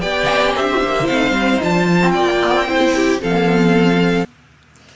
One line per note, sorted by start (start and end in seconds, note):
0.00 0.55 B3
0.00 1.07 G4
0.00 0.53 D5
0.00 0.53 G5
0.53 0.82 C4
0.53 2.12 C5
0.53 1.07 E5
0.82 1.09 A#3
1.07 1.30 A3
1.07 1.60 C4
1.07 1.60 F5
1.30 1.57 G3
1.60 2.14 F3
1.60 2.66 F4
1.60 2.11 A5
2.11 2.65 A#3
2.11 2.66 D5
2.11 3.17 G5
2.65 3.18 C4
2.65 3.20 E4
2.65 2.94 C5
2.94 3.20 G4
3.20 4.25 F3
3.20 4.25 C4
3.20 4.25 A4
3.20 4.25 F5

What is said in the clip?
okay, ja. Äh, aber ich, ähm,